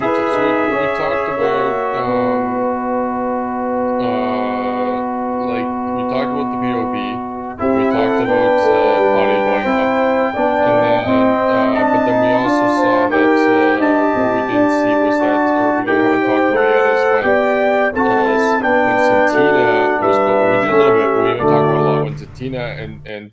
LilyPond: <<
  \new Staff \with { instrumentName = "trumpet" } { \time 4/4 \tempo 4 = 87 e''2. dis''4~ | dis''1~ | dis''2. e''8 fis''8 | g''1~ |
g''4 a''2 g''4 | a''2. g''4 | fis''4 g''4 a''4 g''4 | fis''4 e''2 d''4 | }
  \new Staff \with { instrumentName = "horn" } { \time 4/4 b'4 cis''2 b'4~ | b'1~ | b'2. g'8 a'8 | b'2 c''4 d''4 |
dis''2 d''8 c''8 ais'4 | dis''4 d''2 ais'8 c''8~ | c''4 d''4 a'4 b'4 | fis'4 b'4 a'8 g'8 fis'4 | }
  \new Staff \with { instrumentName = "trombone" } { \time 4/4 gis'2 fis'2~ | fis'1~ | fis'2. e'4 | d'2 e'4 d'4 |
c'4 d'8 dis'8 f'4 g'4~ | g'2 fis'4 g'4 | a'4 g'4 fis'8 e'8 d'4~ | d'2 cis'4 a4 | }
  \new Staff \with { instrumentName = "tuba" } { \time 4/4 e'8 dis'8 cis'4 ais4 b4~ | b1~ | b2. c'4 | b8 a8 g4 c'4 b4 |
c'2 d'4 dis'4 | d'8 c'8 d'2 dis'4 | a4 b4 c'4 b4 | a4 g4 a4 d4 | }
>>